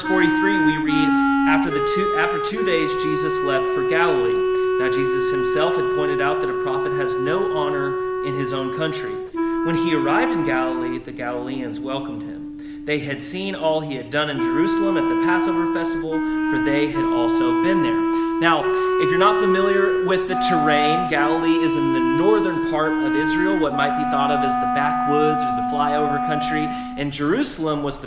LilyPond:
\new Staff \with { instrumentName = "clarinet" } { \time 4/4 \tempo 4 = 71 dis'4 cis'4 gis'4 fis'4~ | fis'1~ | fis'2. e'4~ | e'4 d'2.~ |
d'4 e'2 dis'4 | e'2 fis'2 | b4 e'2 dis'4 | b1 | }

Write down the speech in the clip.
43, we read, after, the two, after two days, Jesus left for Galilee. Now, Jesus himself had pointed out that a prophet has no honor in his own country. When he arrived in Galilee, the Galileans welcomed him. They had seen all he had done in Jerusalem at the Passover festival, for they had also been there. Now, if you're not familiar with the terrain, Galilee is in the northern part of Israel, what might be thought of as the backwoods or the flyover country. And Jerusalem was the